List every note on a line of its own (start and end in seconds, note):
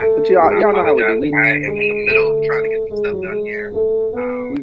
0.00 0.41 A3
0.43 0.82 G#3
0.82 1.23 A3
1.23 1.65 D3
1.66 2.07 G#3
2.09 2.90 A3
2.90 3.11 G#3
3.11 3.29 F#3
3.29 3.70 G#3
3.74 4.12 A3
4.12 4.54 B3